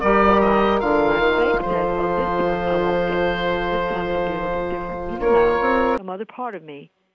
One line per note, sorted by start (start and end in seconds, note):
0.00 0.81 G3
0.00 0.80 G4
0.00 1.60 A#4
0.00 0.40 D5
0.40 0.80 D#5
0.80 1.18 D3
0.80 5.98 F4
0.80 1.60 F5
1.18 1.58 D#3
1.60 5.19 F3
1.60 5.20 A4
1.60 5.20 C5
5.19 5.59 A#3
5.19 5.98 A#4
5.19 5.98 C#5
5.60 5.98 C4